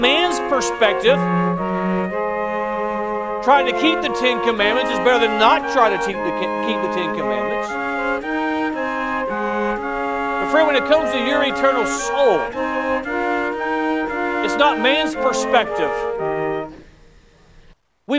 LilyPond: <<
  \new Staff \with { instrumentName = "trumpet" } { \time 4/4 \tempo 4 = 115 cis''2. dis''4~ | dis''2~ dis''8. f''4 cis''16~ | cis''8. dis''4 f''4 g''4 gis''16~ | gis''4.~ gis''16 dis''4 f''4 g''16~ |
g''8. gis''4 fis''4 f''4~ f''16~ | f''4 dis''4 f''4 g''4 | gis''4 f''4 g''4 f''4 | g''4 f''8 dis''8 d''4 dis''4 | }
  \new Staff \with { instrumentName = "saxophone" } { \time 4/4 gis'4 ais'8 c''8 cis''2 | c''2.~ c''8. ais'16~ | ais'8. gis'2 ais'4 c''16~ | c''2~ c''8. cis''8 c''8 ais'16~ |
ais'8. c''2 cis''4~ cis''16~ | cis''4 dis''4 cis''2 | c''4 ais'2.~ | ais'4 c''4 ais'2 | }
  \new Staff \with { instrumentName = "saxophone" } { \time 4/4 f'4. fis'8 gis'4 ais'4 | gis'2~ gis'8. f'4~ f'16~ | f'8. dis'4 cis'2 dis'16~ | dis'4.~ dis'16 gis'2 dis'16~ |
dis'4.~ dis'16 gis'2~ gis'16~ | gis'2. ais'4 | dis'4 f'4 dis'4 f'4 | dis'4 c'4 gis'4 g'4 | }
  \new Staff \with { instrumentName = "cello" } { \time 4/4 cis'8 c'8 ais4 f4 fis4 | gis2~ gis8. a4 ais16~ | ais8. c'4 cis'4 ais4 gis16~ | gis2~ gis8. cis'4 dis'16~ |
dis'8. c'4 gis4 cis'4~ cis'16~ | cis'4 c'4 cis'4 ais4 | c'4 d'4 dis'4 d'4 | dis'4 a4 ais4 dis4 | }
>>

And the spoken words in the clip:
man's perspective, trying to keep the Ten Commandments is better than not trying to keep the, Ten Commandments. But, friend, when it comes to your eternal soul, it's not man's perspective we